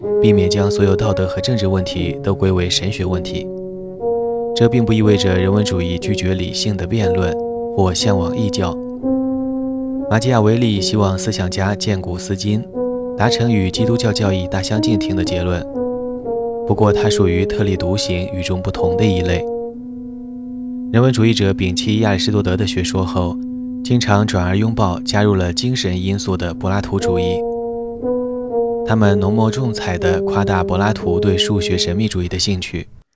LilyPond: \new Staff \with { instrumentName = "tuba" } { \time 4/4 \tempo 4 = 60 gis4 cis'4 cis4 fis4 | ais4 b4 fis4 ais4 | b4 c'4 cis'8. fis4~ fis16~ | fis8. b8 ais8 b8 cis'8 dis'8 cis'8 b16~ |
b16 ais8 gis4 cis'4 ais4 b16~ | b1~ | b2. ais4 | b8 ais8 gis4 g4 gis4 | }